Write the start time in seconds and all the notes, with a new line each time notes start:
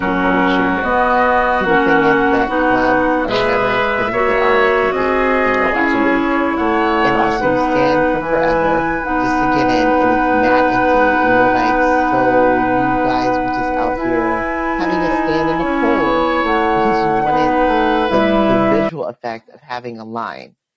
0.00 F#3 C#4 F#4 A#4
0.82 B3 D#5
1.63 A#3 C#4 F#5
2.47 B3 D#4
3.27 G#3 G#4 B4 E5
4.11 A#3 F#4 C#5
4.91 C4 G#4 D#5
5.73 C#4 E4 C#5
6.57 A3 C#5 F#5
7.40 B3 D#4 B4
8.18 E3 E4 G#5
9.03 B3 D#4 F#5
13.95 E4 G#5
14.79 D#4
15.58 C#4 C#5
16.02 B3
16.43 A3 F#5
17.25 B3 D#4 B4
17.67 A3
18.07 G3 E4 E5